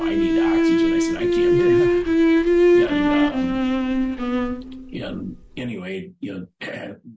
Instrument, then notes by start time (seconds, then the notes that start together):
viola
0.00 E4
1.19 F4
2.05 E4
2.44 F4
2.89 D4
3.31 C4
4.18 B3